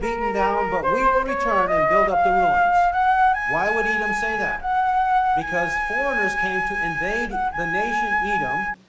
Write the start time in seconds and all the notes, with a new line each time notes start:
0.01 A#4
0.82 C5
1.27 C#5
1.67 D#5
2.10 F5
2.92 F#5
3.33 G#5
4.61 F#5
5.40 G#5
7.30 F#5
7.51 G#5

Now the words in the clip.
beaten down, but we will return and build up the ruins. Why would Edom say that? Because foreigners came to invade the nation Edom,